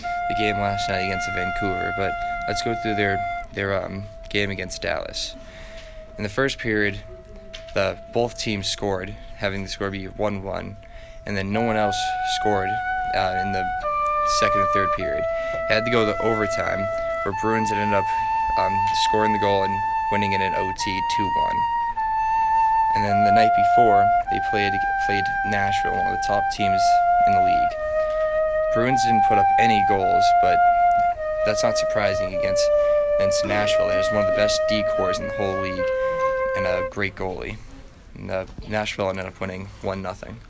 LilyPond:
\new Staff \with { instrumentName = "flute" } { \time 4/4 \tempo 4 = 52 f''2. e''4~ | e''1~ | e''2 fis''2 | d''4 e''2 a''4~ |
a''2 ais''4 a''4 | f''4 g''2 f''4 | dis''4 g''4 f''4 dis''4 | d''4 dis''4. cis''8 c''4 | }